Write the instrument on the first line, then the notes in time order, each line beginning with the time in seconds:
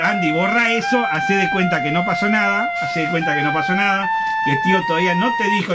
trumpet
0.00 F5
0.81 G5
1.59 F5
3.20 G5
4.01 A5
4.80 A#5